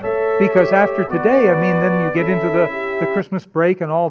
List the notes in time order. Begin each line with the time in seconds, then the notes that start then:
0.00 A3 A4 C#5 E5
0.53 G4
1.08 B3 F#4 B4 D5
2.14 C#4 E4 A4 E5
2.71 G4